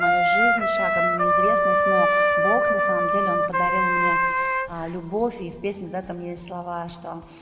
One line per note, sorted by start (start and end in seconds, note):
0.00 0.59 F5
0.60 1.18 E5
1.18 3.52 D5
3.52 4.70 C5